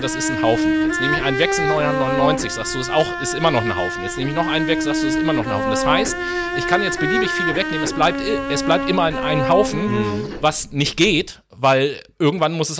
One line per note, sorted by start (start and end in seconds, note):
0.00 0.89 D#4
0.89 1.20 F4
1.20 1.77 G4
1.77 2.38 C4
2.41 4.22 F4
4.22 5.43 D#4
5.44 6.05 C4
6.08 6.97 F4
6.97 7.25 F#4
7.25 7.55 F4
7.58 7.88 D#4
7.88 9.09 C#4
9.11 9.69 C4
9.69 10.30 G#3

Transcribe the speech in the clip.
das ist ein Haufen. Jetzt nehme ich einen weg, sind 999, sagst du, ist auch, ist immer noch ein Haufen. Jetzt nehme ich noch einen weg, sagst du, ist immer noch ein Haufen. Das heißt, ich kann jetzt beliebig viele wegnehmen. Es bleibt, es bleibt immer ein, ein Haufen, was nicht geht, weil irgendwann muss es